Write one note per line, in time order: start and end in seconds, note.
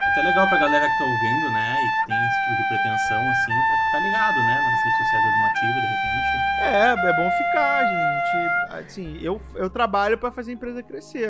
0.00 0.66 G5
0.66 2.05 A5
2.09 3.49 G5
3.49 5.54 A5
5.54 6.94 G5
6.95 8.70 F5